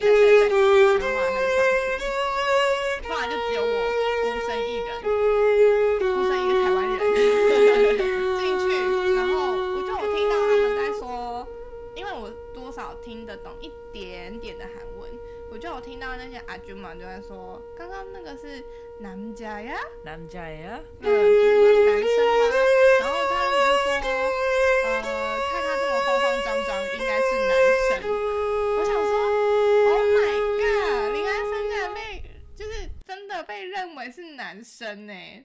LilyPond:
\new Staff \with { instrumentName = "violin" } { \time 4/4 \tempo 4 = 60 gis'8 g'8 c''4 cis''4 ais'4~ | ais'4 gis'4 fis'4 gis'4 | fis'2 gis'4 ais'4~ | ais'1~ |
ais'1~ | ais'4 gis'4 ais'8 c''8 cis''4 | c''4 cis''2 c''4 | gis'1 | }